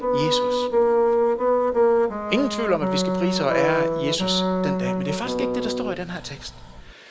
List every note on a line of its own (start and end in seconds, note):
0.00 0.70 B3
0.70 1.37 A#3
1.37 1.72 B3
1.73 2.08 A#3
2.09 2.78 G#3
2.80 3.46 F#3
3.46 4.16 E3
4.18 5.23 F#3
5.23 5.93 B2